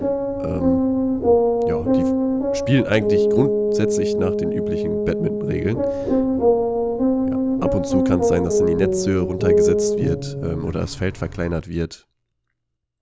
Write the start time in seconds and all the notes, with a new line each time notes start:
0.00 C#4
0.60 C4
1.23 A#3
1.85 C4
2.40 C#4
2.99 G#3
5.75 C#4
6.08 C4
6.39 A#3
6.98 C4
7.61 C#4
7.89 C4
8.19 A#3
8.47 G#3
8.78 F#3
9.40 G#3
10.01 C#3